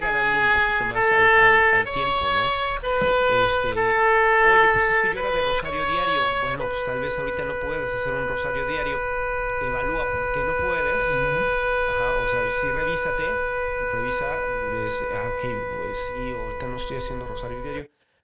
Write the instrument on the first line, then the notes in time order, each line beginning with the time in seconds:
oboe
0.00 G#4
0.94 A4
1.85 C#5
2.82 B4
3.75 A4
5.15 B4
5.63 C#5
6.58 B4